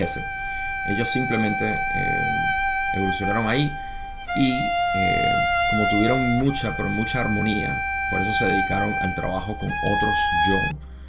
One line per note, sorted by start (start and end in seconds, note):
0.00 4.27 G5
4.27 6.41 F5
6.47 9.68 G5
9.68 10.71 G#5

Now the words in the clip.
ese. Ellos simplemente eh, evolucionaron ahí y eh, como tuvieron mucha, pero mucha armonía, por eso se dedicaron al trabajo con otros yo,